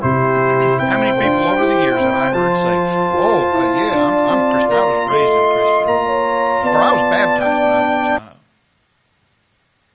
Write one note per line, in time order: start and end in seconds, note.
0.00 0.80 C3
0.00 1.17 E4
0.00 0.79 G4
0.00 0.79 C5
0.79 1.19 C4
0.79 3.91 C5
0.79 2.33 G5
1.18 1.58 D4
1.18 1.56 F4
1.56 1.97 E4
1.56 1.93 G4
1.93 2.33 C4
1.93 2.32 E4
2.33 3.11 F3
2.33 7.40 F4
2.33 4.67 A5
3.12 3.51 F4
3.51 3.90 E4
3.91 4.28 D4
3.91 5.09 D5
4.28 4.67 C4
4.69 5.08 A#3
4.69 5.07 A#5
5.07 5.84 A3
5.07 6.05 D#5
5.07 5.85 C6
5.84 6.62 A#3
5.84 6.64 A#5
6.05 6.63 C#5
6.62 8.18 B3
6.62 8.19 D5
6.62 7.41 A5
7.41 8.19 D4
7.41 8.19 G5